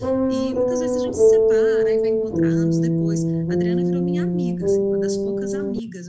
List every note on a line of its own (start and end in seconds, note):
0.01 0.55 C4
0.55 1.12 B3
1.16 2.31 A3
2.32 3.47 E3
3.47 4.60 F3
4.60 5.76 G3